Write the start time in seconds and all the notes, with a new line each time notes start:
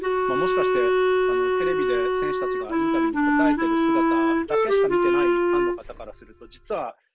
0.00 F#4
2.69 E4
3.12 D4
3.56 E4
4.48 A4
4.68 G4
4.89 F4